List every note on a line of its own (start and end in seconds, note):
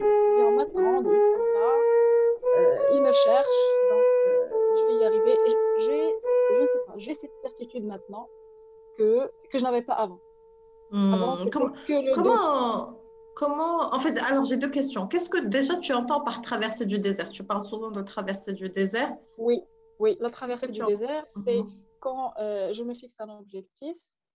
0.00 0.69 G#4
0.73 1.04 F#4
1.04 1.35 G#4
1.35 2.38 A#4
2.42 2.76 B4
2.76 3.45 C#5
3.45 4.48 B4
4.50 6.23 A4
6.23 6.90 B4
6.90 22.07 A4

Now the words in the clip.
Mes clients m'attendent, ils sont là. Euh, il me cherche, donc euh, je vais y arriver. J'ai, je ne sais pas, j'ai cette certitude maintenant que, que je n'avais pas avant. Hmm, comment, comment, en fait, alors j'ai deux questions. Qu'est-ce que déjà tu entends par traverser du désert? Tu parles souvent de traverser du désert. Oui, oui, la traversée du désert, c'est mhm. quand euh, je me fixe un objectif,